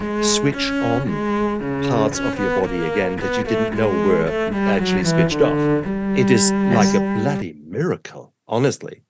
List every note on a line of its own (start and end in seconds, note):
0.00 0.52 G#3
0.53 1.06 C#4
1.07 1.60 G#3
1.60 2.13 C#3
2.14 2.37 C#4
2.37 2.63 B3
2.64 3.17 A#3
3.20 3.45 B3
3.45 3.72 A3
3.74 4.27 G#3
4.27 4.52 A3
4.52 4.78 G3
4.79 5.04 F#3
5.04 5.30 E3
5.30 5.83 D3
5.84 7.42 G3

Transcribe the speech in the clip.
switch on parts of your body again that you didn't know were actually switched off, it is yes. like a bloody miracle, honestly.